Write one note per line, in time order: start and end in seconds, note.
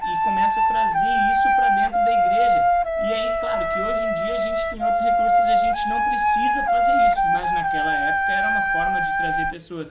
0.00 0.93 A5
0.93 1.88 G5
1.91 2.84 F5
2.84 4.74 E5
4.78 5.72 F5
5.72 6.67 G#5
6.67 7.14 F5
7.15 7.39 G5
7.41 7.62 G#5
7.62 9.53 G5